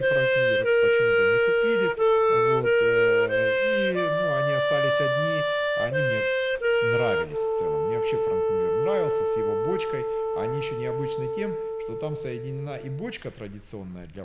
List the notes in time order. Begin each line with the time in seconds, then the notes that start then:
0.00 C5
0.64 A#4
1.97 A4
2.62 A#4
3.28 C5
3.94 D5
5.91 C5
6.60 A#4
7.26 A4